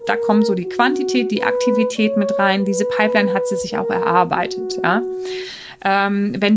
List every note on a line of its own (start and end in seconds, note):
0.00 0.59 A#4
0.61 1.34 F#4
1.34 1.94 B4
1.95 2.54 C#5
2.55 3.70 B4
3.70 4.29 A#4
4.32 5.51 F#4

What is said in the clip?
Da kommt so die Quantität, die Aktivität mit rein. Diese Pipeline hat sie sich auch erarbeitet. Ja. Ähm, wenn